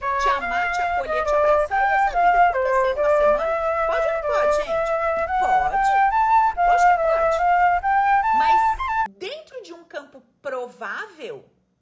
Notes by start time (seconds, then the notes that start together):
0.01 C#5
0.40 F5
1.05 D#5
1.25 D5
1.70 G5
2.12 F5
2.53 C5
2.95 D5
3.38 E5
4.22 D5
4.66 E5
5.26 F#5
5.71 G5
6.11 A5
6.56 F5
6.97 E5
7.38 F5
7.82 G5
8.22 A5
8.78 C6
8.87 A5